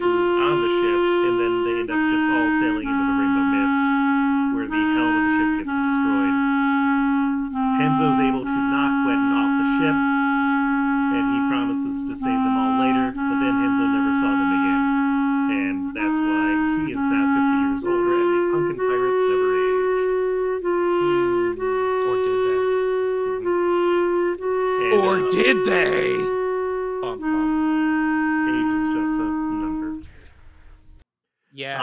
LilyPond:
\new Staff \with { instrumentName = "clarinet" } { \time 4/4 \tempo 4 = 64 f'2 dis'4 cis'4~ | cis'4 dis'4 cis'2 | c'4 cis'2.~ | cis'4 c'4 cis'2~ |
cis'4 dis'4 cis'4 f'4 | fis'2 f'4 fis'4~ | fis'4 f'4 fis'2~ | fis'4 dis'2. | }